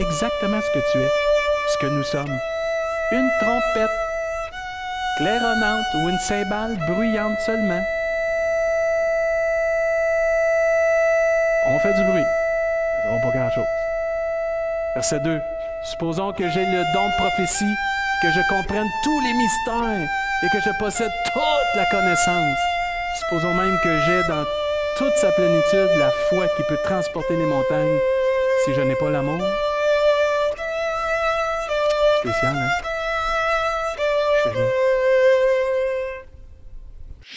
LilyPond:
\new Staff \with { instrumentName = "violin" } { \time 4/4 \tempo 4 = 53 d''2 e''2 | fis''2 e''2~ | e''1~ | e''2~ e''8 f''4 g''8~ |
g''8 a''4 g''4 f''4.~ | f''8 e''4 d''2~ d''8 | c''2 d''4 e''4 | d''8 e''16 f''16 e''4 d''8 c''4. | }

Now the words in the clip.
exactement ce que tu es, ce que nous sommes. Une trompette claironnante ou une cymbale bruyante seulement. On fait du bruit, ça ne va pas grand-chose. Verset 2. Supposons que j'ai le don de prophétie et que je comprenne tous les mystères et que je possède toute la connaissance. Supposons même que j'ai dans toute sa plénitude la foi qui peut transporter les montagnes. Si je n'ai pas l'amour, spécial, hein? Je suis rien. Je